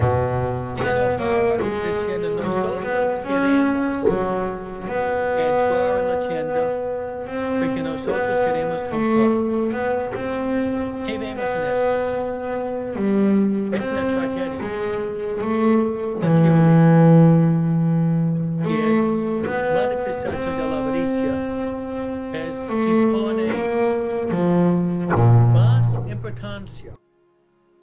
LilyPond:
\new Staff \with { instrumentName = "double bass" } { \time 4/4 \tempo 4 = 74 b,4 b8 ais8 gis4 fis8 b8 | cis'4 fis4 b2~ | b4 c'4 b4 a4 | b8 c'4. b2 |
g4 c'4 gis4 a4 | e2. a4 | b4 c'2. | a4 ais4 f4 ais,4 | }